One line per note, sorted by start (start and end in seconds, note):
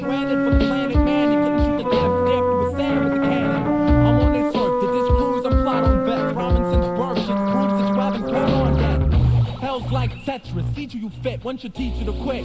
0.00 0.91 C#4
0.92 1.82 D4
1.82 2.70 B3
2.70 3.61 C#4
3.63 4.53 D4
4.53 5.42 B3
5.42 6.33 C4
6.35 7.25 F3
7.25 8.16 G3
8.19 9.10 C3